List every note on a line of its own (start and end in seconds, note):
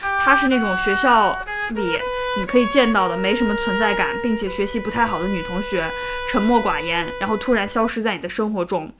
0.01 0.50 G4
0.50 1.46 F#4
1.46 1.70 G#4
1.75 1.98 A#4
1.98 2.47 B4
2.47 2.96 C#5
2.96 4.45 A#4
4.45 7.92 B4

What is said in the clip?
她是那种学校里你可以见到的没什么存在感，并且学习不太好的女同学，沉默寡言，然后突然消失在你的生活中。